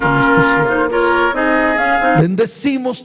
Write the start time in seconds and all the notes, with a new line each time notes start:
0.00 A#3 C#4 F4 A#4
0.66 D#4 C5
0.89 F4 A#4 C#5
1.32 C4 D#4 G#4 D#5
1.76 C#4 F5
2.00 C4 D#4